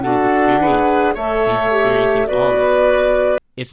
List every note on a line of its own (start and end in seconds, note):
0.00 1.15 D4
0.00 0.58 F#4
0.00 0.59 A4
0.00 1.13 F#5
0.61 1.16 G#4
0.61 1.14 B4
1.14 2.28 A3
1.14 1.71 A4
1.14 2.27 C#5
1.14 2.27 E5
1.71 2.27 G4
2.27 3.38 B3
2.27 3.38 F#4
2.27 3.38 B4
2.27 3.38 D5